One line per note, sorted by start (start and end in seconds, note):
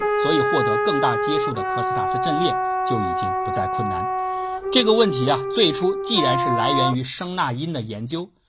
0.00 1.53 G#4
1.55 4.62 F#4
4.62 6.15 G4
6.15 6.92 F4